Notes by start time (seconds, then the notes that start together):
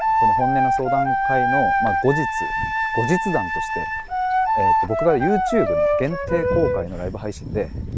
0.00 A5
0.39 G5
0.84 F5
1.04 G5
2.03 A5
4.08 F#5
4.45 A5
4.88 E5
5.06 F#5
5.19 G5
5.28 F#5
5.48 E5
5.66 D5
6.09 C#5
6.27 B4